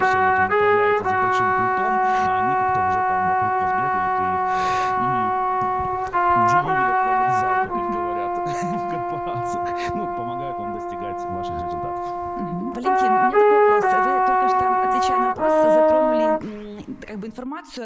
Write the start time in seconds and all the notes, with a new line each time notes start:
0.00 F#4
0.49 G#4
1.03 F#4
6.13 F4
6.67 F#4
7.68 F4
12.84 F#4
13.32 G#4
13.82 F#4
15.39 D#4